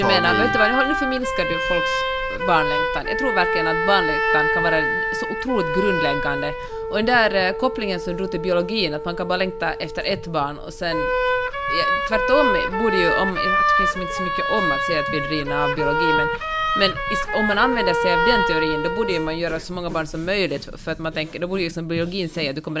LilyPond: \new Staff \with { instrumentName = "oboe" } { \time 4/4 \tempo 4 = 99 g'2 c''2 | b'4 a'2.~ | a'4 b'2 a'4~ | a'1~ |
a'2 b'4 cis''4 | b'4 a'4 d''4 cis''4~ | cis''4. b'8 ais'4 dis''4 | cis''8 gis'8 ais'2. | }